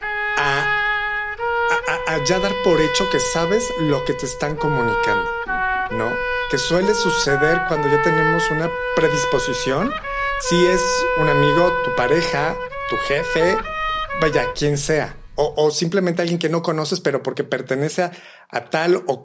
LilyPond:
\new Staff \with { instrumentName = "oboe" } { \time 4/4 \tempo 4 = 132 gis'2. ais'4 | b'1~ | b'2 ais'2 | fis'4 b'2 ais'4 |
fis'4 a'2 b'4~ | b'4. cis''16 dis''16 cis''4 b'4~ | b'1 | cis''4 b'8 a'8 dis''4 cis''8 b'8 | }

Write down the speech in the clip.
a, a, a ya dar por hecho que sabes lo que te están comunicando, ¿no? Que suele suceder cuando ya tenemos una predisposición, si es un amigo, tu pareja, tu jefe, vaya, quien sea, o, simplemente alguien que no conoces, pero porque pertenece a, tal o